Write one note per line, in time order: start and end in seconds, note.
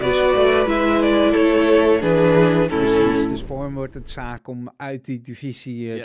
0.00 0.35 B3
0.00 0.66 F#4
0.00 1.31 B4
0.00 0.67 D5
0.36 0.66 A3
0.66 1.33 G#3
0.66 2.00 E4
0.66 1.01 E5
1.01 1.35 D5
1.31 2.02 A3
1.31 1.98 A4
1.31 2.02 C#5
2.00 2.69 E3
2.00 2.68 D4
2.00 2.68 G#4
2.00 2.69 B4
2.69 3.38 A2
2.69 3.37 C#4
2.69 3.38 E4
2.69 3.36 A4